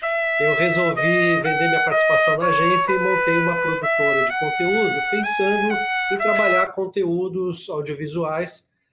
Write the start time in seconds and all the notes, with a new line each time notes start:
0.02 E5
0.95 D#5
1.44 F#5
1.90 D#5
2.40 C#5
2.87 B4
3.82 E5
4.30 F#5
5.23 G#5
5.70 F#5
6.19 E5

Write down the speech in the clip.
eu resolvi vender minha participação na agência e montei uma produtora de conteúdo, pensando em trabalhar conteúdos audiovisuais